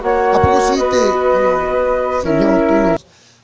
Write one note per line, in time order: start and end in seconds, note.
0.00 0.76 A#3
0.00 2.22 F#4
0.00 0.77 C#5
0.00 0.75 F#5
0.75 2.22 B3
0.75 2.24 B4
0.75 2.23 D#5
2.22 2.96 C#4
2.22 2.97 E4
2.22 2.97 A#4
2.22 2.97 E5